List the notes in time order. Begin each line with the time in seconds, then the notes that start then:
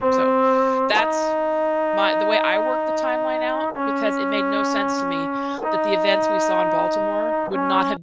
0.00 C4
0.96 D#4
3.74 C#4
5.63 D#4
7.51 C#4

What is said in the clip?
So that's my the way I worked the timeline out because it made no sense to me that the events we saw in Baltimore would not have